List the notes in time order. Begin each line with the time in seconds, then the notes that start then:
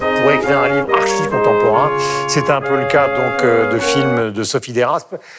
0.00 C4 D#4 G#4 D#5
0.42 C#4 F5
0.86 G3 A#3 A#4 D#5
1.08 C#5
1.29 G#3 D#4 G#4 C5
1.72 C#3 F4 C#5
2.60 G#4 C#5 F5
2.94 C#4
3.37 B3
3.79 A#3 C#4 F#5